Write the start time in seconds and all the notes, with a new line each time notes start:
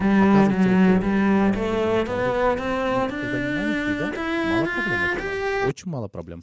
0.00 G3
0.49 F#3
1.02 G3
1.54 A3
2.06 B3
2.58 C4
3.09 D4
4.16 E4
4.65 F4
5.19 G4